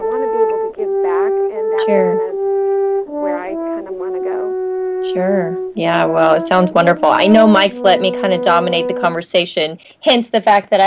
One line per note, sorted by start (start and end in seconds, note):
0.00 0.75 A4
0.77 1.53 G4
1.53 2.28 A4
2.28 3.05 G4
3.06 3.44 D4
3.47 3.85 E4
3.87 5.75 F#4
5.75 6.52 E4
6.52 6.72 D#4
6.75 6.92 C#4
6.92 7.66 D#4
7.66 9.20 B3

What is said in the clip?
I want to be able to give back, and that's Sure. kind of where I kind of want to go. Sure. Yeah, well, it sounds wonderful. I know Mike's let me kind of dominate the conversation, hence the fact that I